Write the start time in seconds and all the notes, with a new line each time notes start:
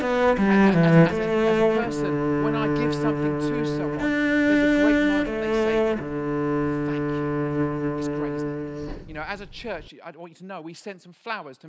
0.00 B3
0.37 G3
0.73 E3
1.09 A3
1.84 D3
3.99 D4
5.25 A3
5.99 D3